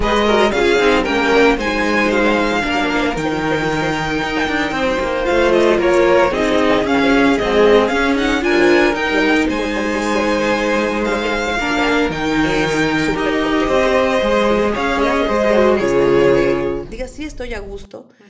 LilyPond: <<
  \new Staff \with { instrumentName = "violin" } { \time 4/4 \tempo 4 = 114 dis''4 f''4 g''4 gis''4 | f''2 g''2~ | g''2 f''8 dis''8 cis''4 | dis''4 f''4 dis''4 f''8 fis''8 |
gis''4 g''4 gis''2~ | gis''4 f''2 g''4~ | g''4 dis''2. | f''8 dis''4. cis''2 | }
  \new Staff \with { instrumentName = "violin" } { \time 4/4 b'8 ais'8 gis'4 ais'4 c''4~ | c''4 ais'2.~ | ais'4 c''2 ais'4 | gis'1 |
ais'2 c''2~ | c''2 ais'2~ | ais'2 c''2 | cis''4 c''4 gis'2 | }
  \new Staff \with { instrumentName = "viola" } { \time 4/4 gis'8 fis'8 f'8 dis'8 cis'4 dis'4~ | dis'4 d'4 dis'2~ | dis'2 f'2 | dis'4 cis'4 gis4 cis'8 dis'8 |
f'4 dis'2.~ | dis'2 d'4 dis'4~ | dis'4 g'2 gis'4~ | gis'4. fis'8 f'2 | }
  \new Staff \with { instrumentName = "cello" } { \time 4/4 gis4 cis'8 c'8 ais4 gis4~ | gis4 ais4 dis2 | dis'8 d'8 c'8 ais8 a4 ais4 | c'4 cis'4 c'4 cis'4 |
d'4 dis'4 gis2~ | gis2 ais4 dis4~ | dis4 dis'4 c'4 gis4 | cis'4 gis4 cis2 | }
>>